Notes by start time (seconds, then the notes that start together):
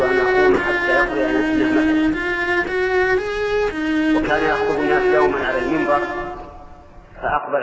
0.00 F#4
0.57 F4
1.07 D#4
2.13 F4
2.67 F#4
3.17 G#4
3.70 D#4
4.26 G#4
4.77 F#4
5.29 F4